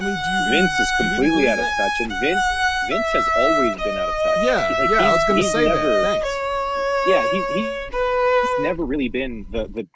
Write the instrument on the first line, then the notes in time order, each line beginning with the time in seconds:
violin
0.00 F#5
1.23 G#5
2.09 F#5
2.90 E5
3.78 D#5
4.57 E5
5.40 D#5
6.23 C#5
7.92 B4